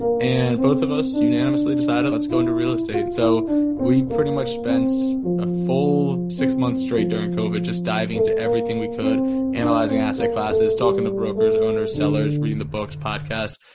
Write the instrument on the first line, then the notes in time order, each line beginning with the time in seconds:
tuba
0.00 A#3
0.57 C4
1.13 D4
2.30 E4
2.94 F4
3.19 E4
3.47 D4
3.79 C4
4.09 A#3
4.67 C4
5.23 F3
6.38 C4
6.95 F3
8.14 A3
8.44 A#3
9.01 C4
9.60 D4
9.88 C4
10.18 A#3
10.49 A3
10.79 G3
11.35 A3
11.94 D3